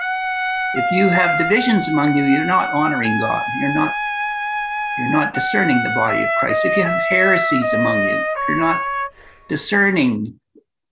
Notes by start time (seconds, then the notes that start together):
0.00 F#5
0.75 F5
1.55 F#5
3.02 G#5
5.34 F#5
6.08 E5
6.48 D#5
6.85 E5
7.61 D#5
8.35 C#5